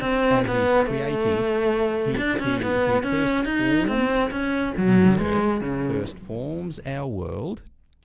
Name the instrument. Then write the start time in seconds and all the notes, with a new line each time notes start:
cello
0.00 C4
0.47 B3
0.86 A3
2.17 D4
2.39 C#4
2.62 B3
3.03 C#4
3.45 D#4
3.87 C4
4.31 C#4
4.76 F#3
5.18 G#3
5.60 C#3